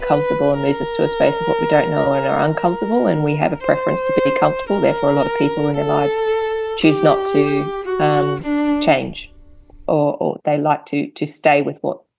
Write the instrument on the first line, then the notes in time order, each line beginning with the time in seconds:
violin
0.00 B4
0.52 A#4
3.60 C5
4.66 A#4
5.73 A4
6.82 G4
7.85 F#4
8.43 D4